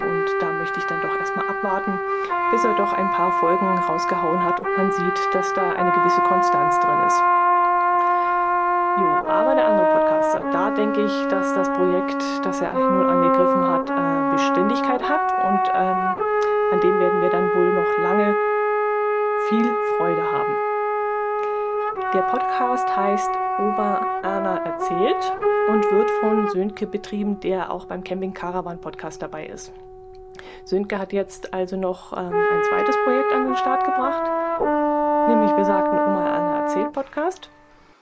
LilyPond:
\new Staff \with { instrumentName = "trombone" } { \time 4/4 \tempo 4 = 52 g'2 f'2 | g'4 f'2. | dis'4 cis'2 c'4 | cis'4 fis'4 gis'2~ |
gis'2. fis'4~ | fis'4 e'8 fis'8 gis'4 fis'4~ | fis'1 | gis'4 fis'8 e'8 d'2 | }